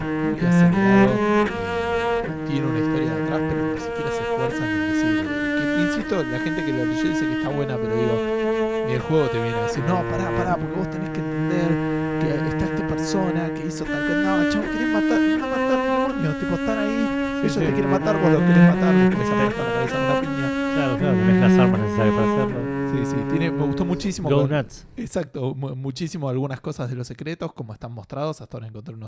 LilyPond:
\new Staff \with { instrumentName = "cello" } { \time 4/4 \tempo 4 = 80 dis8 f8 g8 gis8 ais4 dis4~ | dis4 ais4 dis'4 d'4 | dis'2 a2 | ais4 ais,4 dis2~ |
dis2~ dis8 d'4 dis'8~ | dis'8 c'4 cis'2 cis8 | dis8 f8 fis8 gis8 ais8 c'8 cis'4 | fis4 gis4 cis2 | }